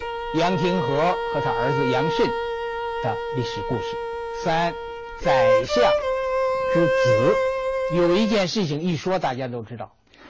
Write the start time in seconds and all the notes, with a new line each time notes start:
0.00 A#4
5.23 C5
5.68 D5
6.01 C5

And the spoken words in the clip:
杨廷和和他儿子杨慎的历史故事。三，宰相之子，有一件事情一说大家都知道，